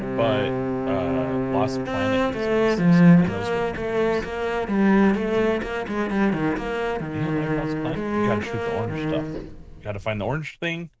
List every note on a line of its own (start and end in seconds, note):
0.00 1.86 C3
1.86 2.33 C4
2.33 2.77 A3
2.77 3.24 F3
3.27 3.74 A#3
3.76 4.23 A3
4.23 4.67 A#3
4.67 5.14 G3
5.14 5.61 A3
5.62 5.86 A#3
5.87 6.10 G#3
6.10 6.33 G3
6.33 6.56 D#3
6.57 7.00 A#3
7.00 7.93 D#3
7.95 8.42 G#3
8.43 8.88 A#3
8.88 9.35 D#3